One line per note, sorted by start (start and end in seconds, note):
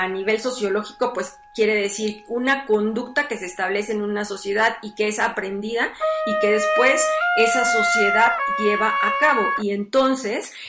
0.00 6.00 G#5
6.00 7.20 D#5
7.20 8.38 F5
8.38 9.58 C#5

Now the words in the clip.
A nivel sociológico, pues quiere decir una conducta que se establece en una sociedad y que es aprendida y que después esa sociedad lleva a cabo y entonces